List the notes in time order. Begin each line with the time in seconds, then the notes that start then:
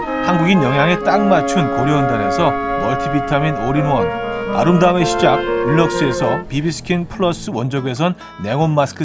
0.00 C4 D#4 D#5 G#5
0.50 G#3 G#4 C5
0.99 C#4 C#5 F5
3.74 C4
3.95 A#3 A#4
4.21 G#3
4.45 G3 D#5
4.94 A3 F4 C5 F5
5.44 A#3 C#5
5.67 A#4
5.91 F3 C5
6.18 A4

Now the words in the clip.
한국인 영양에 딱 맞춘 고려은단에서 멀티비타민 올인원 아름다움의 시작 윌럭스에서 비비스킨 플러스 원적외선 냉온 마스크